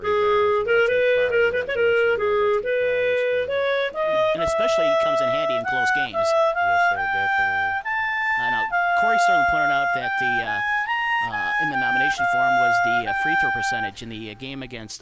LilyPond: \new Staff \with { instrumentName = "clarinet" } { \time 4/4 \tempo 4 = 138 gis'4. ais'8 b'4 ais'8 b'16 cis''16 | ais'4 gis'4 b'2 | cis''4 dis''4 e''2~ | e''4 fis''4 e''4 f''4 |
g''2 a''2 | f''2. g''4 | gis''4 ais''4 gis''4 g''4 | f''2 g''2 | }